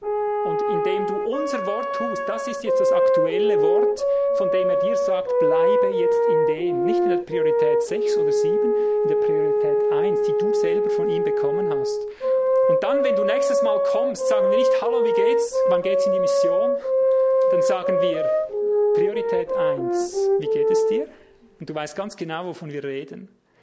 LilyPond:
\new Staff \with { instrumentName = "horn" } { \time 4/4 \tempo 4 = 91 gis'2 cis''2 | c''4 gis'4 cis''2 | b'4 ais'4 f'4 ais'4 | gis'1~ |
gis'2~ gis'8 c''4 cis''8~ | cis''4. c''4 ais'4 c''8 | cis''4. c''4. cis''8 dis''8 | gis'4 ais'8 c''8 f'8 g'8 a'4 | }